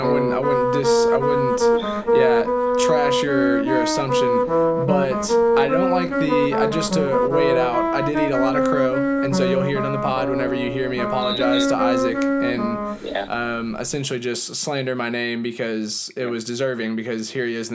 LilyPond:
\new Staff \with { instrumentName = "bassoon" } { \time 4/4 \tempo 4 = 148 b,4 b4 ais4 b4 | ais8 gis8 ais4 b2 | cis'4 dis'4 b4 e4 | fis8 gis8 ais4 c'4 cis'8 b8 |
a8 gis8 fis8 b8 e4 e'4 | dis'8 cis'8 c'4 cis'4 fis4 | gis4 cis2 gis4 | cis'4 c'4 cis'4 gis4 | }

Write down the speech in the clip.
I wouldn't I wouldn't dis I wouldn't yeah trash your your assumption, but I don't like the I just to weigh it out. I did eat a lot of crow, and so you'll hear it on the pod whenever you hear me apologize to Isaac and Yeah. um, essentially just slander my name because it was deserving because here he is in